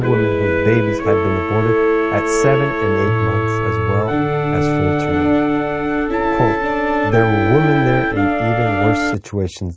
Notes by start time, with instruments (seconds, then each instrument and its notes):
0.00 tuba G#3, viola E4, clarinet B4, trumpet B4
0.99 tuba A3, clarinet A4, trumpet C#5
3.05 tuba A2
4.07 tuba D3, viola D4, trumpet F#5
5.06 tuba D4
6.07 tuba C#4, viola E4, trumpet A5
6.61 viola D4
7.11 viola E4, trumpet G5
8.13 tuba D4, viola D4, trumpet F5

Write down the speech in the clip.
women whose babies had been aborted at seven and eight months as well as full term. Quote, there were women there in even worse situations